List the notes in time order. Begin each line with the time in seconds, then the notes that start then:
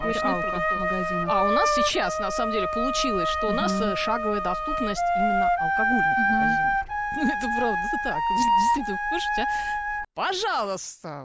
0.00 D#5
1.26 D5
1.93 D#5
4.95 F5
5.56 G5
6.88 G#5
8.13 A#5
8.78 G#5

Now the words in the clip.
теперь алко магазинов. А у нас сейчас, на самом деле, получилось, что у Мгм. нас э, шаговая доступность именно алкогольных Мгм. магазинов. Ну, это правда, это так. Действительно, кушать, а? Пожалуйста,